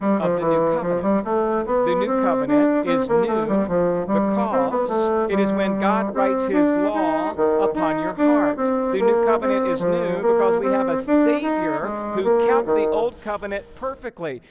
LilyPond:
\new Staff \with { instrumentName = "bassoon" } { \time 4/4 \tempo 4 = 147 g8 f8 e4 f8 g8 a4 | b4 c'4 d'4 c'8 ais8 | a8 g8 f4 g4 c'8 b8 | a4 g2 c'4 |
d'4 dis'4 dis4 dis'4 | d'4 c'4 ais4 c'4 | f4 ais4 c'4 d'4 | dis'4 gis4 ais4 dis4 | }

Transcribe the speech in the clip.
of the new covenant. The new covenant is new because it is when God writes his law upon your heart. The new covenant is new because we have a Savior who kept the old covenant perfectly.